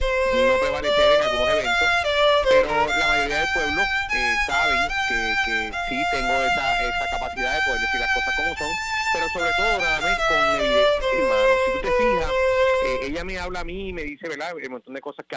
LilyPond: \new Staff \with { instrumentName = "violin" } { \time 4/4 \tempo 4 = 147 c''2 d''4 dis''4 | f''4 d''4 c''8 ais'8 f''4 | g''2 gis''4 f''4 | g''2 f''2~ |
f''2 g''2~ | g''4 a''2 f''4 | g''8 f''8 e''4 d''4 c''4~ | c''4 b'4 c''2 | }